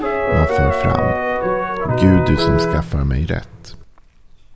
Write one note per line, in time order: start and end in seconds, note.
0.00 0.23 C#4
0.00 0.48 G#4
0.00 1.18 C#5
0.00 0.50 E5
0.26 0.47 B3
0.47 0.92 A#3
0.47 1.77 F#4
0.47 0.70 F#5
0.70 0.93 E5
0.92 1.39 B3
0.92 1.41 D#5
1.21 1.68 B4
1.41 1.86 F#3
1.41 1.88 C#5
1.68 1.89 A#4
1.80 1.86 E4
1.86 2.33 B2
1.86 2.33 D#4
1.86 2.34 F#4
1.86 2.83 B4
2.34 2.82 E3
2.34 2.84 E4
2.34 2.81 G#4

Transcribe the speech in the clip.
man för fram. Gud, du som skaffar mig rätt.